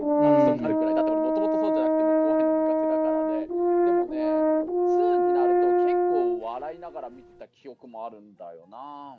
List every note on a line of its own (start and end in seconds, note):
0.00 0.56 D4
0.56 3.48 D#4
3.49 4.07 F4
4.08 4.66 D#4
4.67 6.42 F4